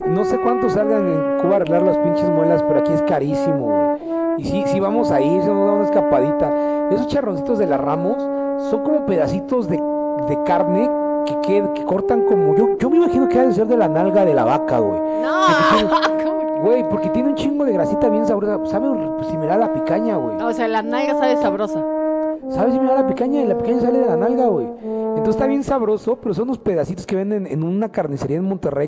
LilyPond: \new Staff \with { instrumentName = "horn" } { \time 4/4 \tempo 4 = 75 fis'4 cis'4 d'2 | cis'8 d'8 e'8 cis'8 d'2~ | d'4 cis'2. | d'2. g'4 |
f'4 dis'2.~ | dis'2 d'4 dis'4~ | dis'2 d'4 dis'4 | c'4 ais2 a4 | }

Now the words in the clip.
No sé cuántos salgan en Cuba a arreglar las pinches muelas, pero aquí es carísimo, güey. Y sí, sí vamos a ir, se nos da una escapadita. Esos charroncitos de la Ramos son como pedacitos de, de carne que, que, que cortan como... Yo, yo me imagino que ha de ser de la nalga de la vaca, güey. No. Güey, porque tiene un chingo de grasita bien sabrosa. Sabe similar a la picaña, güey. O sea, la nalga sabe sabrosa. ¿Sabes similar a la picaña? Y la picaña sale de la nalga, güey. Entonces está bien sabroso, pero son unos pedacitos que venden en una carnicería en Monterrey